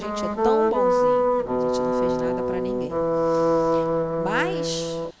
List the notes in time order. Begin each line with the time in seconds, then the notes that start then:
0.00 G#3
0.36 A3
0.71 B3
1.45 B2
2.89 E3